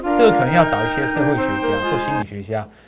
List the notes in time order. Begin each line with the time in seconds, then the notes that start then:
0.00 D4 F4 A#4 F5
0.44 D#4 G5
1.14 D4
1.36 C4 C5
1.61 A#3
1.79 G#3 F4 G#5
2.05 D#4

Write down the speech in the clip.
这个可能要找一些社会学家或心理学家，